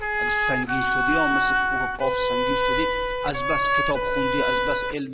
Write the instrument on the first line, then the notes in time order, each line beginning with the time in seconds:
oboe
0.00 G#4
0.67 F#4
1.99 B4
3.33 C#5
3.94 B4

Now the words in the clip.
اگه سنگین شدی یا مثل کوه قاف سنگین شدی از بس کتاب خوندی از بس علم